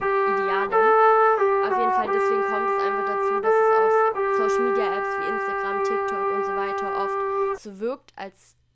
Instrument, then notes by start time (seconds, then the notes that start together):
trombone
0.01 G4
0.71 A4
1.38 G4
1.70 F#4
2.06 G4
3.43 A4
4.14 G4